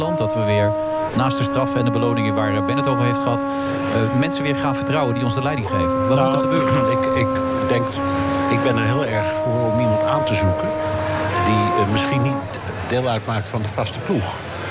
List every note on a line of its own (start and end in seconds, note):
0.00 1.12 D#4
1.12 5.64 C#4
5.68 7.93 C4
7.93 9.06 C#4
9.07 11.32 D#4
11.32 11.89 F4
11.89 12.45 C#4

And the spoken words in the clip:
Dat we weer naast de straffen en de beloningen waar eh, Ben het over heeft gehad, eh, mensen weer gaan vertrouwen die ons de leiding geven? Wat Nou, moet er gebeuren? Ik, ik denk, ik ben er heel erg voor om iemand aan te zoeken die eh, misschien niet deel uitmaakt van de vaste ploeg.